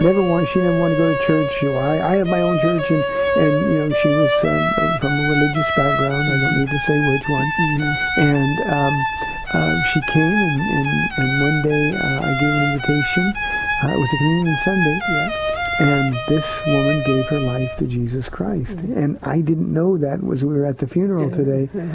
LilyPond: \new Staff \with { instrumentName = "violin" } { \time 4/4 \tempo 4 = 108 cis''1 | dis''4 cis''2 d''4 | e''4 fis''4 e''4 fis''4 | gis''4 a''4 fis''4 a''4~ |
a''4 fis''4 gis''4 a''8 gis''8 | fis''4 gis''8 fis''8 f''4 fis''4 | gis''4 ais''4 gis''4 f''8 dis''8 | f''4 dis''2. | }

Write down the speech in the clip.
Never wanted. She never wanted to go to church. You know, I, I have my own church, and and you know, she was um, from a religious background. I Mm-hmm. don't need to say which one. And um, uh, she came, and and and one day uh, I gave an invitation. Uh, it was a communion Sunday, Yeah. And this woman gave her life to Jesus Christ. And I didn't know that was we were at the funeral today.